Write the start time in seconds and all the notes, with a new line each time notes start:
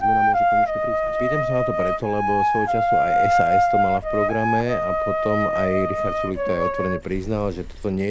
0.00 G5
0.33 F5
0.65 D#5
2.02 G#5
2.66 F5
4.02 D#5
4.28 G#5
4.66 D#5
6.35 C#5